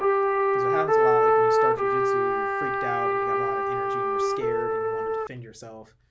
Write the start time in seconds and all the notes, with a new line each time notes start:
0.00 G4
0.87 A4
1.76 G4
4.40 A4